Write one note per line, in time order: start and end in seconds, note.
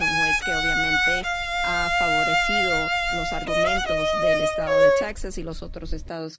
0.00 0.41 G#5
0.41 1.22 F#5
1.23 3.46 F5
3.46 3.67 D#5
3.67 3.77 F5
3.77 3.85 F#5
3.85 4.66 D#5
4.66 5.07 C#5